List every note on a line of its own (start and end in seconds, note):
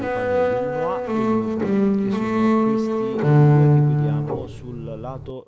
0.00 1.07 B3
1.07 1.61 A3
1.63 2.13 G3
2.13 3.20 A3
3.22 4.29 D3